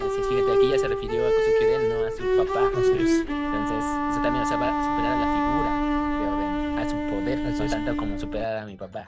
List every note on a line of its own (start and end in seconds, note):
0.00 1.08 G4
1.08 2.17 A4
2.19 2.46 F#4
2.47 2.73 G4
2.73 2.98 F#4
2.98 3.25 E4
3.28 8.44 D4